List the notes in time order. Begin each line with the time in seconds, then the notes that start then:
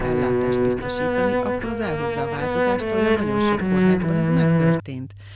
0.00 B2
0.81 B3
1.63 A#3
2.40 B3
2.79 A3
3.19 G#3
3.60 F#3
4.02 E3